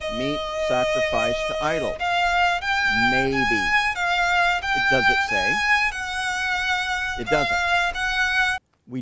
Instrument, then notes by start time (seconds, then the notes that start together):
violin
0.00 D#5
1.99 F5
2.61 G5
3.31 G#5
3.95 F5
4.62 G5
5.27 G#5
5.91 F#5
7.26 F5
7.94 F#5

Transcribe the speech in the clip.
meat sacrificed to idols? Maybe. It does it say? It doesn't. We